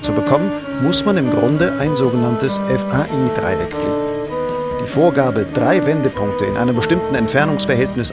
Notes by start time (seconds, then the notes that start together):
0.02 D4
0.61 C#4
1.23 D4
1.53 C#4
1.84 B3
2.14 A3
2.45 G3
3.07 A3
3.71 D3
4.28 B3
4.88 C#4
5.51 D4
6.13 B3
6.72 A3
7.36 G3